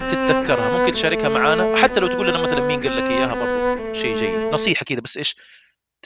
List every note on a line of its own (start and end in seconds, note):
0.00 0.45 C4
0.45 0.92 B3
0.93 1.87 A3
1.87 2.81 B3
2.83 3.30 C4
3.31 3.77 B3
3.77 4.71 A3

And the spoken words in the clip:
تتذكرها ممكن تشاركها معنا حتى لو تقول لنا مثلا مين قال لك إياها برضو شيء جيد. نصيحة كذا بس إيش